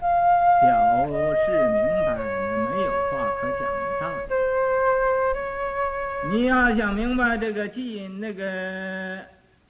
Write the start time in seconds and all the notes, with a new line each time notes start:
0.00 F5
1.10 D#5
2.16 C#5
4.29 C5
5.33 C#5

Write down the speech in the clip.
表示明白那没有话可讲的道理。你要想明白这个寂那个